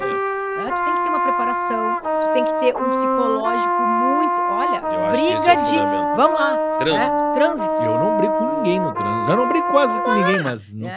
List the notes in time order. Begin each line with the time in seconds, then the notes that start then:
0.00 G4
0.69 F4
2.03 D#4
2.77 C4
3.44 F4
4.82 D#4
5.52 D4
6.22 D#4
6.88 D4
7.57 D#4
8.95 F4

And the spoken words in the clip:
É. né? Tu tem que ter uma preparação, tu tem que ter um psicológico muito. Olha, Eu briga é de. Vamos lá. Trânsito. né? Trânsito. Eu não brigo com ninguém no trânsito. Já não brigo quase com ninguém, mas no né?